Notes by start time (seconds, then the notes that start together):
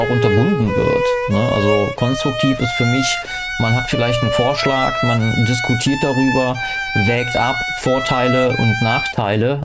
0.00 G#4
0.66 B4
1.30 C#5
1.97 D#5
2.59 F5
3.25 F#5
3.91 D5
4.57 E5
5.19 F#5
5.86 A5
6.54 G5
7.17 F#5
7.85 E5
8.49 G5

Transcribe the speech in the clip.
auch unterbunden wird. Ne? Also konstruktiv ist für mich, man hat vielleicht einen Vorschlag, man diskutiert darüber, wägt ab Vorteile und Nachteile,